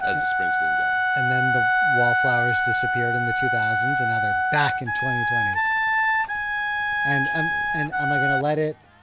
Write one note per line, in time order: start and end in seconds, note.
0.00 4.82 F#5
4.85 5.54 G#5
5.54 6.26 A5
6.27 7.88 G#5
7.91 8.41 F#5